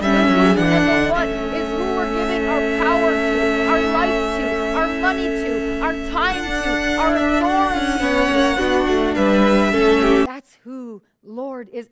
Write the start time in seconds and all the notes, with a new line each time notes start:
0.00 G3 C#4 A4 E5
0.28 F#3
0.55 E3 D4 F#5
0.86 D3
1.14 A3 C#4 E5
6.27 D4 F#5
7.15 E5
7.44 F#5
7.74 C#4
7.99 B3 C#4 C#5
8.30 A#3
8.57 B3 D4 F#4
8.87 A3
9.14 G3 B4 E5
9.71 A3 C#4 A4
10.01 G4